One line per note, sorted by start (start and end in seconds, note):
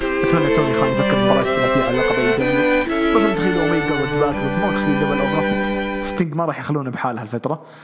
0.00 0.24 C4
0.00 0.94 E4
0.00 0.46 G4
0.00 0.96 C5
0.24 0.47 B3
0.46 0.93 A3
0.46 0.70 A4
0.71 1.19 C5
0.93 1.41 G3
0.93 1.91 G4
0.93 1.44 D5
1.21 1.45 B4
1.43 1.91 C4
1.43 2.39 C5
1.43 1.92 E5
1.92 2.14 B3
1.92 2.38 A4
1.92 2.39 F#5
2.14 2.38 A3
2.38 2.86 B3
2.38 2.85 D4
2.38 2.87 B4
2.38 2.87 G5
2.85 3.36 C#4
2.85 3.33 E4
2.85 4.30 A4
2.85 3.37 E5
3.36 6.23 D4
3.36 3.83 D4
3.36 4.33 F#5
3.83 4.31 D3
4.30 6.23 G3
4.30 6.22 B4
4.30 6.23 G5